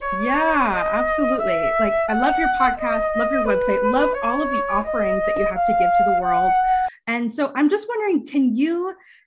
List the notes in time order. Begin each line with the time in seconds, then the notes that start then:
0.00 C#5
0.71 D#5
1.38 E5
2.07 F#5
2.76 D#5
3.45 B4
4.14 C#5
4.84 D#5
5.53 F5
6.19 F#5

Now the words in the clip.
Yeah, absolutely. Like, I love your podcast, love your website, love all of the offerings that you have to give to the world. And so I'm just wondering can you